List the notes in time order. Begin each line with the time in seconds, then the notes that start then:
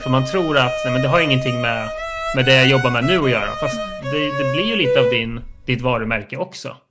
0.00 D#5
1.97 E5
2.39 F#5
3.01 E5
3.21 D#5
4.03 C#5
4.81 B4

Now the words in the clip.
för man tror att nej, men det har ingenting med med det jag jobbar med nu att göra. Fast det, det, blir ju lite av din, ditt varumärke också.